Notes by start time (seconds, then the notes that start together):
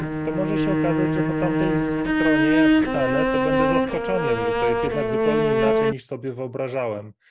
0.00 D#3
2.05 D#4
2.85 C4
3.87 A#3
4.90 A3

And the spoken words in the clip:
to może się okazać, że po tamtej stronie, jak stanę, to będę zaskoczony, że to jest jednak zupełnie inaczej niż sobie wyobrażałem,